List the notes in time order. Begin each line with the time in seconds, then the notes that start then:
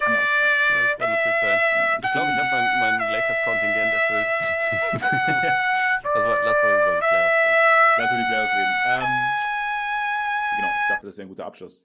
0.00 D5
1.00 E5
2.03 F#5
2.99 E5
5.00 F#5
6.04 D5
7.00 E5
7.99 F#5
9.00 G#5